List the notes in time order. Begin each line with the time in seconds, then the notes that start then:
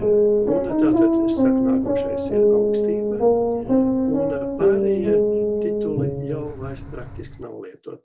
0.00 G#3
0.47 C#4
0.69 D#4
0.93 E4
1.36 C4
1.84 C#4
2.29 G#3
3.19 A#3
3.68 C4
4.13 C#4
4.59 G3
5.03 G#3
5.96 C#3